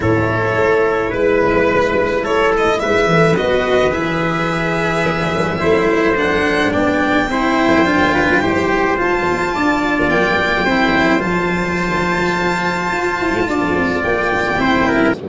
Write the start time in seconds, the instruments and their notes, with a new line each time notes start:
0.00 tuba A2, cello E4, trumpet A4, violin C#5
0.55 tuba A3
1.10 tuba G#3, trumpet B4, violin B4
2.22 tuba A3, trumpet A4, violin C#5
2.57 violin D#5
2.79 tuba G#3, trumpet B4, violin E5
3.06 cello E3, tuba A3
3.36 tuba B3, cello F#4, violin D#5
3.91 tuba E3, cello G#4, violin E5
5.58 tuba A3, cello E4, trumpet C5
6.16 cello D4, violin F#5
6.72 tuba B3, trumpet D5, violin G5
7.29 tuba C4, cello E4, trumpet C5
7.84 tuba D4, cello F4
8.14 trumpet B4
8.40 tuba E4, cello G4, trumpet C5
8.97 cello F4, tuba F4, violin A5
9.54 tuba D4, trumpet D5
10.09 tuba A#3, violin G5
10.65 tuba C4, cello E4, trumpet C5
11.18 tuba F3, cello F4, violin A5
12.91 tuba F4
13.19 tuba E4
13.47 tuba D4, trumpet D5
13.75 tuba C4
14.02 tuba A#3, violin G5
14.58 tuba C4, cello E4, trumpet C5
14.87 trumpet A#4